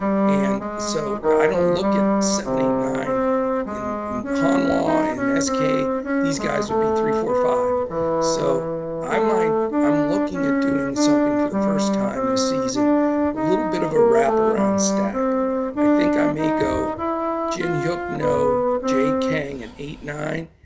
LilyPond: \new Staff \with { instrumentName = "bassoon" } { \time 4/4 \tempo 4 = 99 g4 gis4 dis8 f8 g4 | c4 c'4 gis4 cis'4 | dis'8 cis'8 c'4 cis'8 gis8 a4 | b4 e2 a4 |
d'4 cis'4 d'4 g4 | c'4 d'4 dis'4 ais8 a8 | g4 c'4 d'4 dis'4 | e'4 f'4 b4 c'4 | }